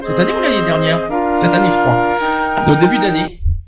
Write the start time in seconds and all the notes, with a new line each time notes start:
0.00 C4 G#4 C5 D#5
1.08 D4 F4 A#4 F5
2.19 D#4 G5